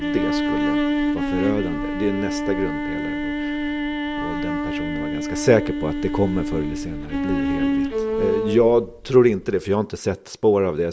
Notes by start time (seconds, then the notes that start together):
0.00 D4
1.17 C#4
1.56 D4
7.10 C#4
7.91 A3